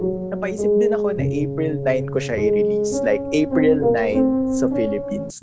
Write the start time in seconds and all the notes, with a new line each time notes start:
0.00 F#3
0.57 G#3
1.18 C#3
2.36 G#3
2.91 C#4
3.50 C4
3.81 A#3
4.13 C4
4.71 C#4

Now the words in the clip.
napaisip din ako na April 9 ko siya i-release. Like April 9 sa Philippines.